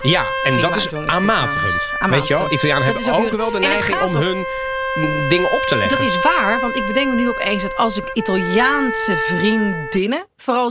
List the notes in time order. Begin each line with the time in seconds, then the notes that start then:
0.00 C5
0.94 D5
2.14 C5
3.36 A#4
3.92 C5
8.17 A4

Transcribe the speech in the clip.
Ja, en Prima, dat is aanmatigend. Weet je wel. Italianen Dat hebben ook wel de neiging om hun mm, dingen op te leggen. Dat is waar, want ik bedenk me nu opeens dat als ik Italiaanse vriendinnen vooral